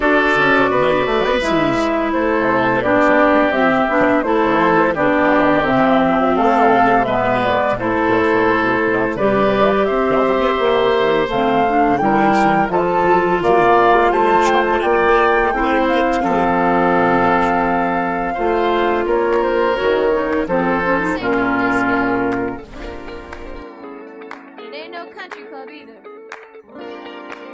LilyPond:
<<
  \new Staff \with { instrumentName = "flute" } { \time 4/4 \tempo 4 = 85 d''2 e''4 c''4 | d''4 e''4 c''4 d''4 | e''4 f''4 e''8 d''8 c''4~ | c''4 d''4 e''2 |
f''4 g''4 a''4 f''4 | a''8 g''16 a''16 g''4. f''4.~ | f''2. cis''8 c''8 | cis''4 c''4 ais'2 | }
  \new Staff \with { instrumentName = "oboe" } { \time 4/4 a'4 b'2 a'4 | g'2 a'4 g'4~ | g'4 a'4 b'4 a'4~ | a'4 b'4 c''2~ |
c''4 ais'4 a'4 d''4 | c''4 d''4 c''4 a'4~ | a'2 c''4 ais'4~ | ais'4 a'4 f'2 | }
  \new Staff \with { instrumentName = "clarinet" } { \time 4/4 fis'2 e'2 | d'4 c'8 d'8 e'4 d'4 | c'2 b4 e'4~ | e'4 g'2. |
c'8 d'8 e'4 f'2~ | f'2 e'4 c'4~ | c'2 f'2 | fis'8 dis'8 c'8 cis'16 dis'16 cis'2 | }
  \new Staff \with { instrumentName = "bassoon" } { \time 4/4 d'8 cis'8 b8 a16 b16 gis4 a4 | b4 c'8 b8 a4 b4 | c'4 a4 gis4 a4~ | a4 g4 c'4 ais4 |
a4 g4 f4 ais4 | a4 ais4 c'4 f4~ | f2 a4 ais4 | dis4 f4 ais,2 | }
>>